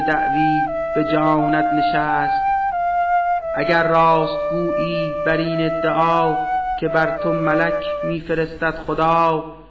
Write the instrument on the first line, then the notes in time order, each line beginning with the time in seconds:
flute
0.00 G5
0.66 E5
1.36 F5
2.05 G5
2.71 F5
3.40 E5
4.09 D5
5.43 E5
6.11 F#5
6.84 E5
7.17 D5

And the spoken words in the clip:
دعوی به جانت نشست. اگر راست گویی بر این ادعا که بر تو ملک میفرستد خدا